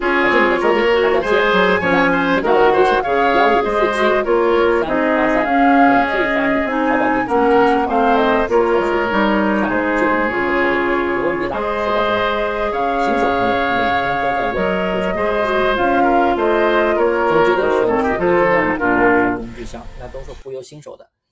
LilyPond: <<
  \new Staff \with { instrumentName = "flute" } { \time 4/4 \tempo 4 = 99 cis''2 gis''2 | fis''4 f''4 dis''4 cis''4 | dis''4 f''4 dis''4 gis''4 | fis''4 f''8 dis''8 cis''2 |
c''4 cis''2 dis''4~ | dis''4 f''2. | dis''2 f''4 dis''4 | cis''4 c''8 cis''16 dis''16 c''4 ais'4 | }
  \new Staff \with { instrumentName = "oboe" } { \time 4/4 gis'4 ais'4 c''4 cis''8 c''8 | ais'8 c''8 cis''4 c''4 ais'4 | gis'1 | ais'4 c''4 ais'2 |
gis'2. c''4~ | c''4 cis''2.~ | cis''4 c''4. ais'8 c''4 | ais'4. a'16 g'16 a'4 f'4 | }
  \new Staff \with { instrumentName = "clarinet" } { \time 4/4 f'4. fis'8 gis'4 cis'4 | fis'4 gis'4. fis'8 f'4 | dis'4 cis'2 dis'4 | cis'4 c'4 f'4 dis'4~ |
dis'4 f'2 gis'4~ | gis'1 | ais'4 gis'8 fis'8 f'2~ | f'4 fis'8 c'8 f'8 dis'8 d'4 | }
  \new Staff \with { instrumentName = "bassoon" } { \time 4/4 cis'8 c'8 ais4 gis8 fis8 f4 | dis4 cis4 gis4 ais4 | c'4 cis'2 c'4 | ais4 a4 ais8 gis8 g4 |
gis4 cis2 gis4~ | gis4 cis2. | fis4 gis4 cis'4 a4 | ais4 dis4 f4 ais,4 | }
>>